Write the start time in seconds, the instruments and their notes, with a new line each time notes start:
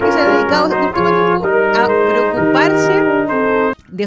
0.00 tuba A#3, trombone C#4, horn F4, trumpet A#4
0.25 tuba G#3
0.46 tuba F#3, horn F#4
0.70 trombone D#4, trumpet C5
0.93 tuba F3, trombone F4, horn G#4, trumpet C#5
1.38 tuba G3, trombone D#4, horn A#4, trumpet A#4
1.86 tuba G#3, trumpet C5
2.10 horn G#4
2.34 tuba D#3, horn G4, trumpet A#4
2.83 tuba D#4
3.06 tuba D4
3.28 tuba C4, horn A4, trumpet C5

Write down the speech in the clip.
que se ha dedicado último tiempo a preocuparse de